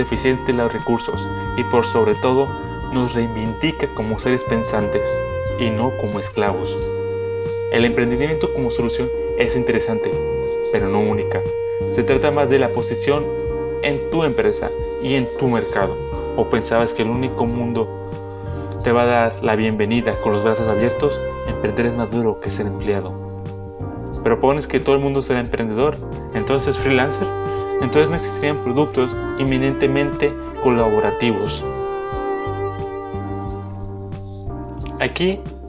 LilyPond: \new Staff \with { instrumentName = "violin" } { \time 4/4 \tempo 4 = 57 ais'1 | c''2 ais'2~ | ais'1~ | ais'1~ |
ais'2. c''4~ | c''4 ais'2.~ | ais'4 g'2~ g'8 f'8 | e'4 a'4 g'2 | }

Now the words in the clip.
eficiente de los recursos y por sobre todo nos reivindica como seres pensantes y no como esclavos. El emprendimiento como solución es interesante, pero no única. Se trata más de la posición en tu empresa y en tu mercado. ¿O pensabas que el único mundo te va a dar la bienvenida con los brazos abiertos? Emprender es más duro que ser empleado. ¿Propones que todo el mundo será emprendedor? ¿Entonces freelancer? entonces no existirían productos inminentemente colaborativos. Aquí